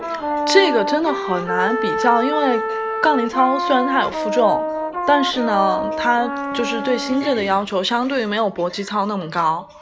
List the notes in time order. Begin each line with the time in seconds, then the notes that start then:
0.00 E4
0.20 D4
1.04 G4
1.46 A4
3.32 F4
4.12 D#4
4.93 F4
5.34 D#4
6.18 C#4